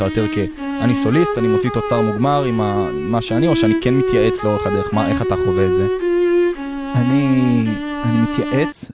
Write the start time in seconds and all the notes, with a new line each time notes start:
0.00 D#4
0.57 C#4
1.11 G#4
1.36 F#4
1.64 G#4
2.18 F#4
3.29 E4
3.82 F#4
4.38 G#4
4.92 C#4
5.19 F#4
5.99 F4
6.55 C#4
7.65 D4